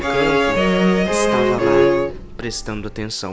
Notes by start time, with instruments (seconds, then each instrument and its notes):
0.00 cello C#4, viola G#4, violin C#5 F5
0.54 cello F#3, viola A#4, violin D#5
1.05 cello G#3, viola G#4, violin C5
1.33 viola F#4
1.57 cello C#3, viola F4, violin G#4 C#5